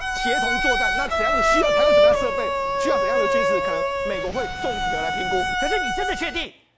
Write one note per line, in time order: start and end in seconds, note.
0.00 1.07 F#5
1.10 1.62 E5
1.62 2.14 D5
2.14 4.29 C#5
4.33 6.45 F#5